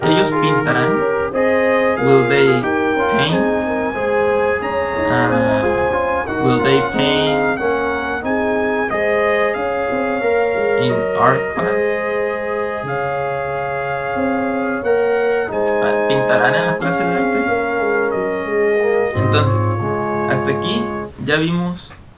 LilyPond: <<
  \new Staff \with { instrumentName = "trumpet" } { \time 4/4 \tempo 4 = 91 ais'2 dis''4 f''4 | g''4 gis''2 ais''4 | gis''4. fis''4. f''8 fis''8~ | fis''8 gis''4 dis''4 f''4.~ |
f''8 dis''2. f''8~ | f''2~ f''8 fis''4 gis''8~ | gis''4. f''2 dis''8~ | dis''4. cis''2~ cis''8 | }
  \new Staff \with { instrumentName = "horn" } { \time 4/4 g'8 gis'8 ais'4 c''4 f'4 | ais'4 gis'8 ais'8 c''4 cis''4 | c''4. ais'4 gis'4 ais'8~ | ais'8 gis'4 c''4 cis''4.~ |
cis''4. c''2 cis''8~ | cis''2.~ cis''8 c''8~ | c''4. gis'4 ais'4. | gis'4 fis'8 f'2~ f'8 | }
  \new Staff \with { instrumentName = "trombone" } { \time 4/4 dis'8 f'8 g'4 gis'4. ais'16 gis'16 | g'8 f'8 dis'4 gis'2~ | gis'16 dis'16 gis'8 f'8 fis'8 f'8 dis'4 cis'8~ | cis'8 dis'4 gis'2 ais'8~ |
ais'4. gis'2~ gis'8~ | gis'2~ gis'8 ais'4 dis'8~ | dis'4. cis'2~ cis'8~ | cis'8 ais8 c'4 gis2 | }
  \new Staff \with { instrumentName = "tuba" } { \time 4/4 dis4 dis'8 cis'8 c'4 ais4 | dis'8 cis'8 c'4 gis4 cis'8 dis'8 | c'8 f'8 cis'8 dis'8 cis'8 c'4 ais8~ | ais8 c'4 gis4 cis'8 c'8 ais8 |
gis8 fis4 gis2 cis8~ | cis4. c'4 ais4 gis8~ | gis4. cis'8 c'8 ais8 gis8 fis8 | gis4 gis,4 cis2 | }
>>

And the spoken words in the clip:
ellos pintarán. Will they paint? Uh, will they paint in art class? Ah, ¿Pintarán en la clase de arte? Entonces, hasta aquí ya vimos